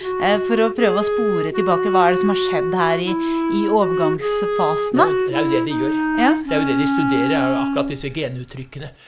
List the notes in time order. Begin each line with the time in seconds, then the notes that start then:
0.00 F#4
0.75 G#4
1.51 F#4
3.03 E4
3.78 F#4
4.18 G#4
4.93 F#4
5.30 E4
5.67 D#4
6.43 C#4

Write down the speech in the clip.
Eh, for å prøve å spore tilbake hva er det som har skjedd her i, i overgangsfasene. Det er jo det de gjør. Ja. Det er jo det de studerer, er akkurat disse genuttrykkene.